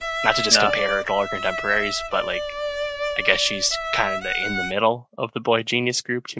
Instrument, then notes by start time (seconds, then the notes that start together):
violin
0.00 E5
0.51 D5
1.06 E5
2.11 D5
3.70 E5
4.21 F#5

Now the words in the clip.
Not to just no. compare her to all her contemporaries, but like I guess she's kind of the, in the middle of the boy genius group to